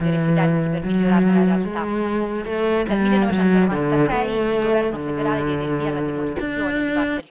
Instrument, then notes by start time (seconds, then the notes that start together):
cello
0.00 E3
0.83 F#3
1.64 G#3
2.45 A3
2.88 G3
3.30 F#3
3.70 D3
4.11 A3
4.92 D3
6.39 D4